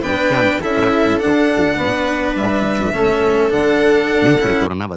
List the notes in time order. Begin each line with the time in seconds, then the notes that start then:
0.00 B3 D4 B4 G5
0.60 C#4 E4 A4 E5
1.18 D4 F#5
1.76 B3 B4
2.35 G3 E5
2.92 A3 C#4 A4
3.50 D3 D4 F#5
4.11 D4
4.40 C#4 E4